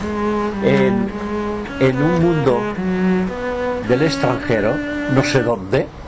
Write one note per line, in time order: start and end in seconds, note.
0.00 0.52 G#3
0.52 1.07 G3
1.10 1.65 G#3
1.68 1.93 C#4
1.93 2.21 B3
2.21 2.47 A#3
2.47 2.75 G#3
2.76 3.28 F#3
3.28 3.83 B3
3.86 4.40 C#4
4.40 5.50 D4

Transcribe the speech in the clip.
en en un mundo del extranjero, no sé dónde,